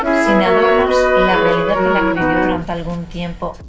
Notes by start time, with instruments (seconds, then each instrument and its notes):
0.00 bassoon C#4, clarinet E4, oboe G#4, flute E5
0.24 bassoon B3
0.43 bassoon A#3, clarinet F#4, oboe C#5
0.86 bassoon B3, oboe B4, flute D#5
1.29 bassoon E3, clarinet G#4, flute C#5
1.74 bassoon F#3, clarinet F#4, oboe A#4
1.96 clarinet E4
2.14 bassoon B2, clarinet D#4, oboe F#4, flute B4